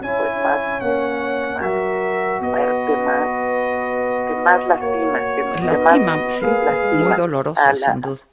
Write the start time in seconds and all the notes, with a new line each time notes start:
0.00 C#4 E4 C#5 G#5
0.80 A#3 C#4 F#5
1.60 F#3 F#4 A#4 E5
2.40 B3 B4 D#5
4.80 A#3 C#5
5.60 B3 B4 D#5
6.41 A#3 G#4 F5
6.82 G#3